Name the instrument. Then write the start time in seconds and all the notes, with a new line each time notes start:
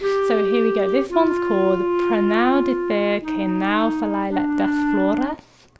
clarinet
0.00 G4
1.09 F4
3.20 D#4
4.28 D4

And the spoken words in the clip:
so here we go. This one's called Prenau de Ther que now falai das flores